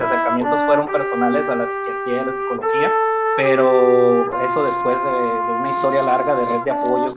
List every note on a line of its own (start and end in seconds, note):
0.00 0.40 E4
0.43 0.86 D4
0.87 2.60 G4
2.62 3.43 A4
3.43 4.30 G4
4.31 6.68 F4
6.68 7.11 D4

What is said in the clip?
acercamientos fueron personales a la psiquiatría y a la psicología, pero eso después de, una historia larga de red de apoyo